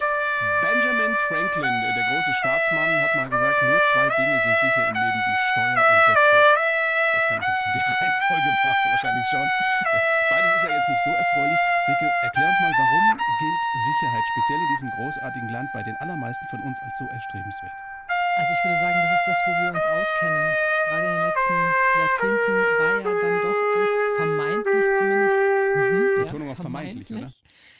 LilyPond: \new Staff \with { instrumentName = "trumpet" } { \time 4/4 \tempo 4 = 73 d''2 fis''4 e''4 | d''4 e''4 fis''4 e''8 d''8 | e''4 fis''4 g''4 fis''4 | e''4 f''2 g''8 a''8 |
ais''2 g''2~ | g''2 f''2 | dis''2 c''4 ais'4 | gis'2 g'2 | }